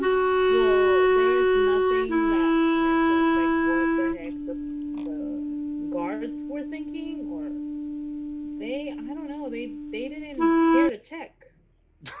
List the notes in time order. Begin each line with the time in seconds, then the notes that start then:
0.00 F#4
2.08 E4
4.14 D4
10.37 E4